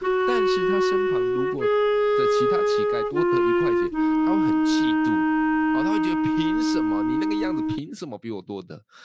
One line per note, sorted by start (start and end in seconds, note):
0.01 1.57 F#4
1.58 3.12 G#4
3.12 3.90 F4
3.90 7.79 D#4